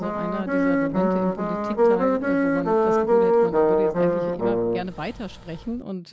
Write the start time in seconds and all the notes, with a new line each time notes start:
0.00 G#3
0.45 C#4
0.93 F#3
1.36 G#3
1.76 A#3
1.98 C4
2.20 C#4
2.64 A3
3.06 A#3
3.52 D#3
3.93 F3
4.39 A#2